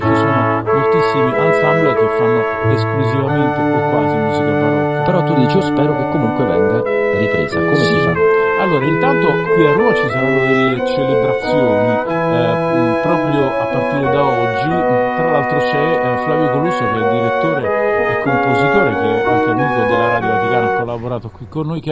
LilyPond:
<<
  \new Staff \with { instrumentName = "trumpet" } { \time 4/4 \tempo 4 = 92 a'4 cis''4 e''4 cis''4~ | cis''4 fis''2.~ | fis''2~ fis''8 e''4 d''8~ | d''8 c''4 b'4 c''8 d''8 e''8~ |
e''8 fis''2 gis''4.~ | gis''4. fis''4 dis''4.~ | dis''4. cis''8 fis''4 dis''4 | f''4 fis''4 gis''4 fis''4 | }
  \new Staff \with { instrumentName = "horn" } { \time 4/4 e'4 a'4 b'4 a'4~ | a'1~ | a'4. b'2 gis'8~ | gis'8 a'4 gis'4 a'4 g'8~ |
g'8 c''4 b'2~ b'8~ | b'8 cis''2 b'4.~ | b'2 cis''4 b'8 ais'8 | gis'4 ais'4 b'4 ais'4 | }
  \new Staff \with { instrumentName = "trombone" } { \time 4/4 cis'4 e'2.~ | e'4 d'2.~ | d'2~ d'8 e'4.~ | e'1~ |
e'4. dis'4 e'4.~ | e'4. fis'2~ fis'8~ | fis'2. gis'4 | cis'4. fis'4 f'8 fis'4 | }
  \new Staff \with { instrumentName = "tuba" } { \time 4/4 a,4 a4 gis4 a4 | a,4 d2.~ | d8 d'8 cis'8 b8 a8 gis4 e8~ | e8 a4 e4 a8 b8 c'8~ |
c'8 b8 a8 b4 e4 e'8 | dis'8 cis'8 b8 ais4 b4.~ | b2 ais4 gis8 ais8 | b8 cis'8 ais8 dis'8 b8 cis'8 fis4 | }
>>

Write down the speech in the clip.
ci sono moltissimi ensemble che fanno esclusivamente o quasi musica barocca. Però tu dici io spero che comunque venga ripresa. Come Sì. si fa? Allora, intanto qui a Roma ci saranno delle celebrazioni eh, proprio a partire da oggi. Tra l'altro c'è eh, Flavio Colusso che è direttore e compositore, che è anche amico della Radio Vaticana, ha collaborato qui con noi, che